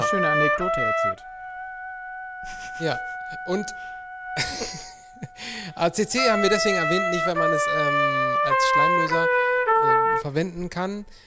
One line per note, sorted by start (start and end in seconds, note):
0.00 0.58 D5
0.59 1.15 E5
1.15 6.17 F#5
6.17 7.32 E5
7.34 8.50 D5
8.50 9.08 C5
9.09 9.66 B4
9.66 10.24 A4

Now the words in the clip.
eine schöne Anekdote erzählt. Ja. Und ACC haben wir deswegen erwähnt, nicht weil man es ähm, als Schleimlöser äh, verwenden kann,